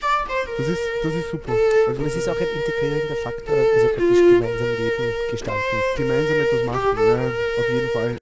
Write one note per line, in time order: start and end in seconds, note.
0.02 0.27 D5
0.28 0.46 C5
0.46 1.45 A#4
1.47 1.97 A4
2.00 3.46 A#4
3.46 3.96 A4
3.98 4.42 F4
4.42 5.41 A#4
5.48 5.96 C5
5.96 6.71 A#4
6.73 6.97 G4
6.97 7.17 A4
7.17 8.16 A#4